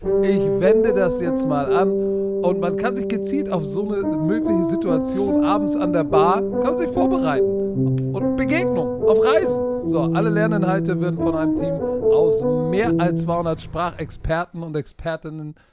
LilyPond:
\new Staff \with { instrumentName = "tuba" } { \time 4/4 \tempo 4 = 145 g4. a8 b4 c'4 | g1~ | g4.~ g16 dis'4 e'4 c'16~ | c'8. d'2 g4 b16~ |
b8. c'4 g4 c4 c'16~ | c'8. b4 a4 b4 e16~ | e2. e'8 dis'8 | cis'8 b8 a4 b4 e4 | }